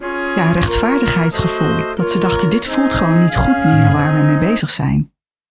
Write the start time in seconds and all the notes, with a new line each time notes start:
0.00 C#4 F4 G#4 C#5
0.66 A#3 A#4
1.30 A3 F#4 C5 D#5
1.95 A#3 F4 A#4 C#5
2.64 C4 D#4 G#4 D#5
3.28 C#4 F5
3.94 C4 D#4 D#5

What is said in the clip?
ja, rechtvaardigheidsgevoel. Dat ze dachten, dit voelt gewoon niet goed meer waar we mee bezig zijn.